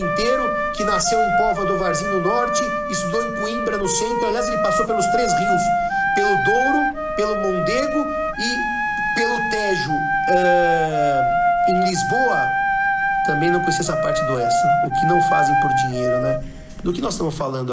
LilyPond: \new Staff \with { instrumentName = "flute" } { \time 4/4 \tempo 4 = 117 d''4. dis''8 f''4 d''4~ | d''2.~ d''8 ais'8~ | ais'8 dis''4 f''2 g''8~ | g''4. dis''2~ dis''8~ |
dis''16 gis''2. g''8.~ | g''4~ g''16 f''2 g''8.~ | g''2. dis''4 | f''4 g''2 dis''4 | }